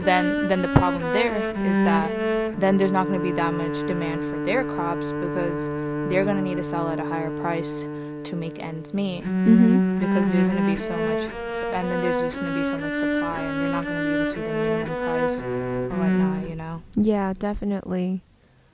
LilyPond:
\new Staff \with { instrumentName = "cello" } { \time 4/4 \tempo 4 = 117 d'4 cis'4 b8 a8 g4 | a4 d2.~ | d1~ | d1~ |
d2 fis4. g8 | fis8 g8 a4 ais4 b4 | cis'4 d'4 cis'4 d'4 | a4 b4 b,4 fis4 | }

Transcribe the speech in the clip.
then then the problem there is that then there's not going to be that much demand for their crops because they're going to need to sell at a higher price to make ends meet mm-hmm. because there's going to be so much and then there's just going to be so much supply and they're not going to be able to the minimum price or whatnot you know? Yeah definitely.